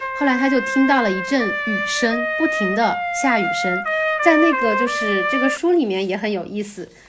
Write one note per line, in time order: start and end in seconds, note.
0.00 1.39 C5
1.39 2.08 D5
2.09 2.79 D#5
2.80 3.85 F5
3.85 4.19 D#5
4.19 4.52 D5
4.52 4.86 C5
4.86 5.56 D5